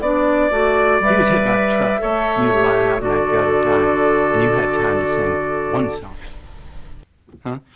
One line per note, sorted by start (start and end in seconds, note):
0.00 0.50 B3
0.00 0.50 D4
0.00 1.00 D5
0.00 2.01 D5
0.50 0.99 A3
0.50 1.00 F#4
0.99 1.99 G3
0.99 1.99 B4
0.99 3.00 E5
1.99 3.01 A3
1.99 2.49 A4
1.99 3.01 C#5
2.52 2.98 G4
2.98 6.01 D3
2.98 5.98 F#4
2.98 6.03 A4
2.98 6.00 D5